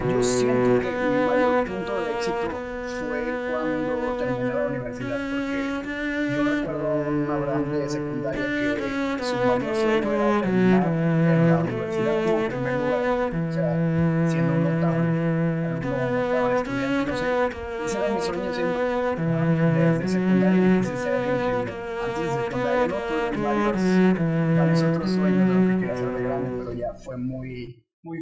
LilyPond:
\new Staff \with { instrumentName = "cello" } { \time 4/4 \tempo 4 = 72 b,4 b4 ais4 b4~ | b2 cis'4 d'4 | d2 d'8 cis'8 b8 a8 | gis8 fis8 e4 a4 b4 |
e2. b4 | cis'8 b8 ais4 b4 e4 | fis4 b4 ais4 b8 ais8 | gis8 fis8 e4 fis4 b,4 | }